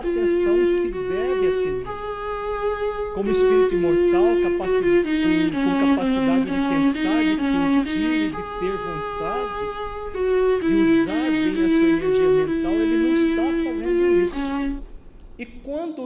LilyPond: \new Staff \with { instrumentName = "viola" } { \time 4/4 \tempo 4 = 130 f'2 fis'2 | gis'2. fis'4 | f'2 fis'8 f'8 dis'4 | cis'4 c'4 cis'4 dis'4 |
cis'4 dis'4 gis'2~ | gis'2 fis'4 e'4 | dis'4 e'4 fis'4 e'4~ | e'2 f'4 cis'4 | }